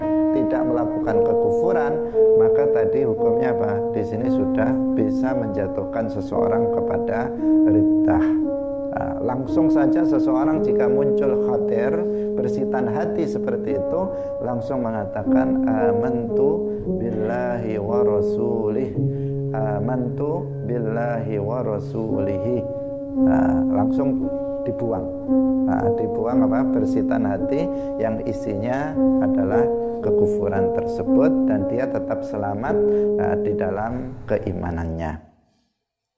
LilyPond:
\new Staff \with { instrumentName = "tuba" } { \time 4/4 \tempo 4 = 57 dis'4 ais4 a4 ais4 | c'4 cis'4 ais4 dis'4 | cis'4 dis'4 gis2~ | gis4 cis'4. c'8 ais8 gis8 |
fis4 gis4 cis2~ | cis4 cis'4 c'4 cis'4 | c'8 ais8 c'4 cis'4. c'8 | ais8 gis8 ais8 c'8 cis'4 gis4 | }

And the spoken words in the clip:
tidak melakukan kekufuran, maka tadi hukumnya apa? Di sini sudah bisa menjatuhkan seseorang kepada riddah. Nah, langsung saja seseorang jika muncul khatir, bersitan hati seperti itu, langsung mengatakan amantu billahi wa rasulih. Amantu billahi wa rasulihi. Nah, langsung dibuang. Nah, dibuang apa? Bersitan hati yang isinya adalah kekufuran tersebut dan dia tetap selamat uh, di dalam keimanannya.